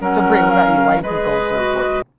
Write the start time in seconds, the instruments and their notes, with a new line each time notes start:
0.00 bassoon F#3, clarinet C#4, oboe A#4, flute F#5
0.50 flute F5
1.02 bassoon G#3, clarinet G#4, oboe B4, flute D#5
1.54 clarinet F#4